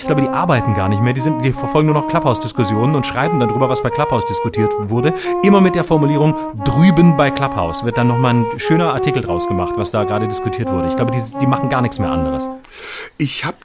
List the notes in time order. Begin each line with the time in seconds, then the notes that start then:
0.00 C4
0.50 C#4
1.15 D#4
1.50 C#4
1.82 D#4
2.51 C#4
3.17 G#4
3.87 A#4
4.51 G#4
4.91 F#4
5.20 F4
5.86 D#4
6.54 C#4
7.90 A#4
8.59 G#4
8.92 F#4
9.21 F4
9.92 F#4
10.59 C4
11.28 C#4
11.94 C4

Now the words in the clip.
Ich glaube, die arbeiten gar nicht mehr. Die sind, die verfolgen nur noch Clubhouse-Diskussionen und schreiben dann drüber, was bei Clubhouse diskutiert wurde. Immer mit der Formulierung drüben bei Clubhouse wird dann nochmal ein schöner Artikel draus gemacht, was da gerade diskutiert wurde. Ich glaube, die, die machen gar nichts mehr anderes. Ich habe